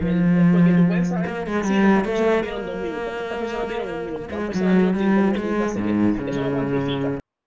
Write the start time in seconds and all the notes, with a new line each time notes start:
0.00 F3
1.26 A#3
1.46 G#3
1.64 G3
2.04 A3
2.44 A#3
4.30 G#3
4.54 F#3
4.93 G3
5.36 G#3
5.75 G#2
6.18 C#3